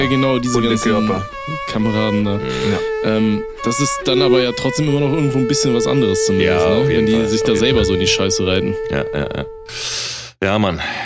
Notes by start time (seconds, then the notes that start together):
0.00 C#5
0.44 D5
1.31 C#5
1.78 B4
2.23 A4
3.58 C#5
4.01 F#4
4.46 B4
4.86 A4